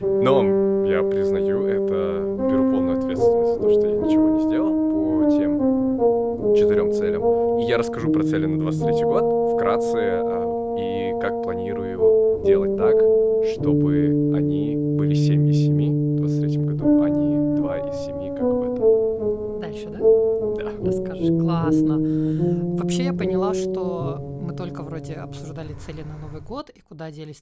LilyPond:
\new Staff \with { instrumentName = "tuba" } { \time 4/4 \tempo 4 = 75 g2. c'4 | ais8 gis8 dis'4. d'8 c'8 ais8 | gis4 ais4 dis4 ais4~ | ais2. a8 g8 |
a4 d2.~ | d4 d'4 cis'4 b8 a8 | gis4 a8 gis8 fis8 e8 dis4 | f4 fis4 cis2 | }